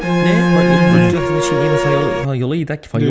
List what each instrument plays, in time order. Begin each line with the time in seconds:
0.00 cello F3, viola F4, violin C5 G#5
1.13 cello A#3, violin A#4 C#5